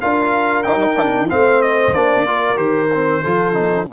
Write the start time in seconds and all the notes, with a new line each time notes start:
0.00 D4 F4 A#4 F5
0.63 D#4 G5
0.95 D4
1.29 A3 C4 C5 F5
1.62 D#5
1.93 A#3 D4 D5
2.25 F4 A#4
2.56 D#3 G4 C5
2.94 C4
3.21 F3 F4 A4
3.53 D#4